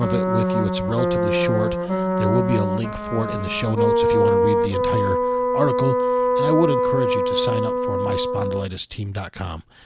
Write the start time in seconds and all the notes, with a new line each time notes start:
0.00 F#3
0.94 F3
1.87 F#3
2.81 G#3
3.75 A#3
4.70 B3